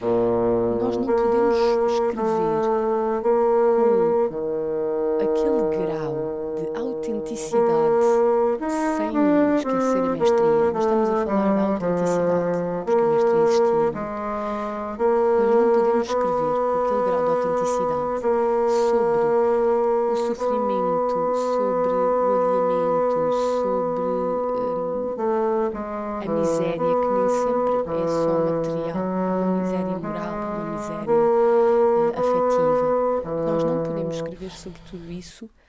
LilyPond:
\new Staff \with { instrumentName = "bassoon" } { \time 4/4 \tempo 4 = 56 ais,4 ais4 a4 ais4 | dis2. ais4 | dis'8 d'8 c'8 ais8 a8 g8 f4 | ais4 gis4 ais4 b4~ |
b4 ais2 b4~ | b2.~ b8 a8 | gis8 e8 b4 e4 fis4 | gis4 ais4 b4 e4 | }